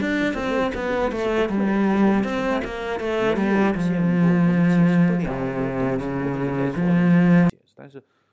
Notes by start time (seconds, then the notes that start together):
0.00 D4
0.34 C4
0.74 B3
1.11 A3
1.49 G3
2.24 C4
2.64 A#3
2.99 A3
3.36 G3
3.74 F3
5.26 C3
5.99 C#3
6.76 F3